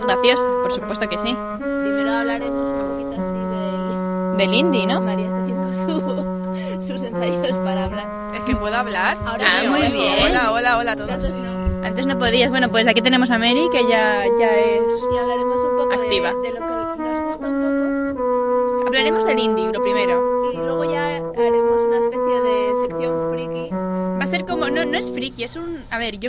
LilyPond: \new Staff \with { instrumentName = "bassoon" } { \time 4/4 \tempo 4 = 76 b4 gis4 cis'4 cis4 | fis1~ | fis4 f8 fis8 gis2 | cis2 fis2~ |
fis4 b4 ais4 b4~ | b4 e'8 dis'8 cis'4 b4 | a4 b4 e4 ais4 | b4 e4 fis4 b,4 | }